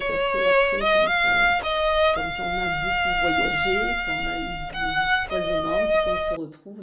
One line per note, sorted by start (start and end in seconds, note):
0.00 0.80 C#5
0.80 1.06 D#5
1.06 1.60 F5
1.63 2.15 D#5
2.15 4.72 F5
4.73 5.27 F#5
5.29 6.36 D#5